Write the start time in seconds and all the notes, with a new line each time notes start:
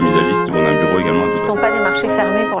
0.00 F3 F4 G#4 C5
0.51 G3 D#4 A#4 D#5
1.01 G#3 G#4 C5
1.52 C#4 F5
2.02 C4 D#4 D#5